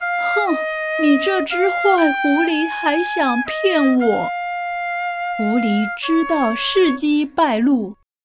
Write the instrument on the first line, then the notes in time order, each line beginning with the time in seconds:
trumpet
0.00 F5
0.47 D#5
1.49 F5
1.97 G5
2.48 G#5
3.46 D#5
4.00 F5
6.02 C#5